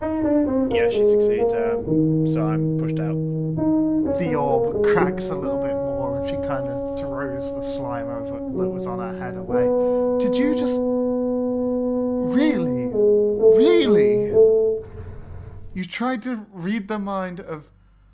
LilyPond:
\new Staff \with { instrumentName = "tuba" } { \time 4/4 \tempo 4 = 130 dis'8 d'8 c'8 ais8 gis4 ais4 | dis2.~ dis8. dis'16~ | dis'8. cis'8 b8 ais8 gis8 fis4 cis'16~ | cis'1~ |
cis'2~ cis'8 fis4.~ | fis8 b2.~ b8~ | b1 | gis4 a4 gis4 a4 | }